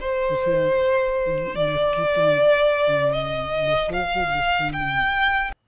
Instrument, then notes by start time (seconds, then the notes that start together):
violin
0.00 C5
1.55 D5
3.13 D#5
3.93 F5
4.72 G5